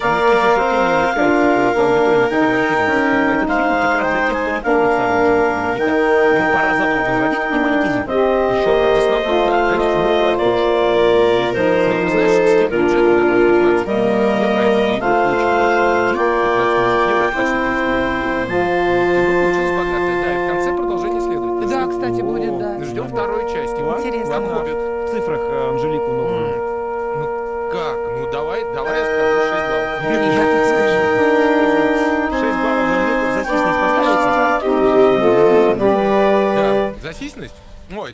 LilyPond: <<
  \new Staff \with { instrumentName = "clarinet" } { \time 4/4 \tempo 4 = 52 f''2 g''4 f''8 g''16 gis''16 | f''4 g''2 dis''4~ | dis''16 f''16 dis''8 d''4 c''4 ais'4 | dis''4 f''4 g''2 |
a''2 f''2~ | f''1~ | f''4 g''2. | gis''4 g''8 f''8 dis''4 d''4 | }
  \new Staff \with { instrumentName = "viola" } { \time 4/4 d''8 c''8 ais'2 c''4 | ais'2. c''4~ | c''4. ais'4 a'8 f'4 | ais'4 c''4 d''4 c''4~ |
c''2 d''2~ | d''1~ | d''4 dis''4 ais'2 | c''4 d''4 g'8 a'8 b'4 | }
  \new Staff \with { instrumentName = "saxophone" } { \time 4/4 ais'4 f'8 d'8 dis'2 | d'4 dis'2 g'4 | f'2 dis'4 d'4 | ais4 f'2 e'4 |
f'1 | ais'1~ | ais'2 dis'2~ | dis'4 d'4 dis'8 f'8 g'4 | }
  \new Staff \with { instrumentName = "bassoon" } { \time 4/4 ais8 c'8 d'8 ais8 dis'8 cis'8 gis4 | ais4 dis4 dis'8 d'8 c'8 ais8 | a4 ais4 f4 ais,4 | g4 a4 ais4 c'4 |
f2 ais2~ | ais1~ | ais4 dis4 dis'4 d'4 | c'4 b4 c'4 g4 | }
>>